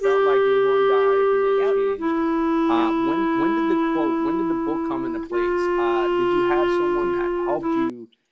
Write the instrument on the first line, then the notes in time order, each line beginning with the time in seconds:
clarinet
0.00 G4
1.98 E4
5.29 F4
7.60 E4